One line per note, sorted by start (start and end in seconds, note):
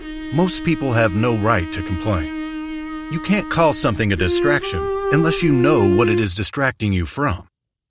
0.00 4.17 D#4
4.18 4.59 F4
4.60 5.40 G4
5.40 6.23 F4